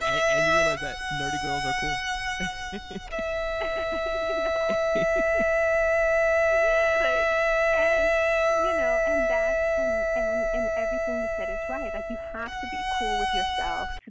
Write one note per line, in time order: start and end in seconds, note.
0.00 0.76 E5
0.76 3.10 F#5
3.10 12.45 E5
12.47 13.99 F#5